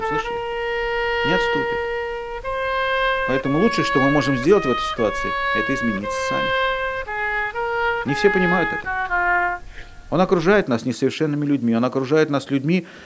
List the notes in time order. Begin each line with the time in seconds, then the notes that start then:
0.00 A4
0.23 A#4
2.43 C5
3.43 C#5
4.49 D#5
4.97 C#5
6.02 C5
7.06 G#4
7.53 A#4
8.06 G#4
8.84 F#4
9.08 F4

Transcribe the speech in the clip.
Услышали? Не отступит. Поэтому лучшее, что мы можем сделать в этой ситуации, это измениться сами. Не все понимают это. Он окружает нас несовершенными людьми, он окружает нас людьми,